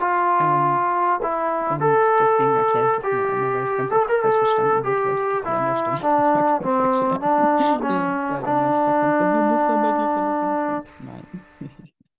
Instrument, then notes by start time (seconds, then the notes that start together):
trombone
0.00 F4
1.22 E4
1.80 A4
3.03 G4
3.90 A4
4.08 A#4
4.22 A4
4.83 G4
5.44 E4
6.01 D4
6.62 C4
7.20 D4
7.81 C#4
8.45 D4